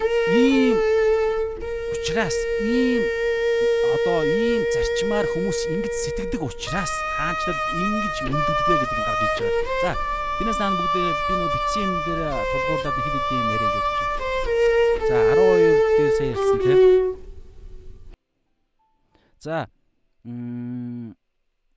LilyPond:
\new Staff \with { instrumentName = "viola" } { \time 4/4 \tempo 4 = 112 ais'4 a'2 ais'4~ | ais'1~ | ais'1~ | ais'8 dis''2. d''8~ |
d''8 dis''4 ais'8 c''8 d''4.~ | d''2. c''4 | d''2~ d''8 c''8 ais'4 | a'2~ a'8 g'8 fis'4 | }